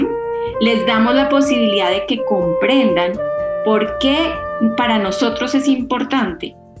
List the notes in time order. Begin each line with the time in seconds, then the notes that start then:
0.00 A#4
0.53 C5
1.06 D5
2.15 C5
3.16 D5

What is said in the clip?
les damos la posibilidad de que comprendan por qué para nosotros es importante,